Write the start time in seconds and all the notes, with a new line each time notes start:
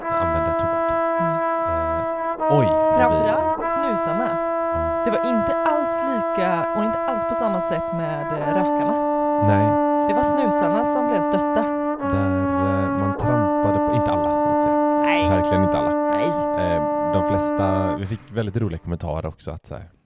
0.00 E4
2.38 D#4
3.60 E4
8.41 D4
11.98 C#4
13.21 D4